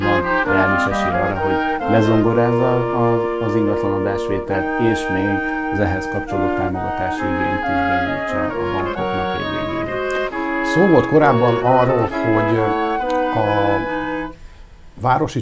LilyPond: <<
  \new Staff \with { instrumentName = "flute" } { \time 4/4 \tempo 4 = 134 c''4 d''4 dis''8 f''8 g''4 | f''8 dis''8 d''2.~ | d''2 g''2~ | g''2 f''4 fis''4 |
gis''4 f''4 dis''4 cis''4 | fis''4 dis''2 cis''4~ | cis''2 dis''4 e''4 | fis''2 gis''2 | }
  \new Staff \with { instrumentName = "oboe" } { \time 4/4 gis'8 g'8 f'4 g'8 gis'8 ais'4 | c''4 ais'2.~ | ais'1~ | ais'1 |
gis'2. ais'8. c''16 | cis''2 c''4 gis'4~ | gis'4 cis''4 b'8 a'8 gis'4 | cis''4 b'2. | }
  \new Staff \with { instrumentName = "clarinet" } { \time 4/4 f'8 dis'8 d'8 c'8 ais4 dis'4 | c'8 f'2.~ f'8~ | f'2 dis'2~ | dis'2 f'4 dis'4~ |
dis'4 cis'4. dis'8 f'4 | ais'4 dis'8 e'8 fis'4 e'4~ | e'4 fis'2 e'4~ | e'4 dis'4 e'4 dis'4 | }
  \new Staff \with { instrumentName = "bassoon" } { \time 4/4 f4 ais8 gis8 g8 f8 dis4 | a4 ais2.~ | ais2 dis2~ | dis2 d'4 dis'4 |
c'4 cis'4. c'8 ais8 gis8 | fis4 gis2 cis4~ | cis4 ais4 c'4 cis'8 b8 | a4 b4 e2 | }
>>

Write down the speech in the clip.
van reális esély arra, hogy lezongorázza az, az ingatlan és még az ehhez kapcsolódó támogatási igényt is benyújtsa a bankoknak évvégéig. Szó volt korábban arról, hogy a városi